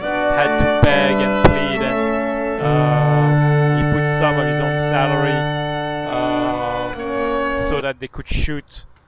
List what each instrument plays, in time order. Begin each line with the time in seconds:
0.00 double bass B3, horn D4, oboe F#4, violin D5
0.44 double bass A3
0.87 double bass G3, oboe B4, violin E5
1.74 double bass A3, horn C#4, oboe A4
2.60 double bass D3, horn D4, violin F#5
6.07 double bass D4
6.52 oboe B4
6.93 double bass A#3, horn C#4, oboe C#5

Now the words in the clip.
had to beg and plead and um, he put some of his own salary um, so that they could shoot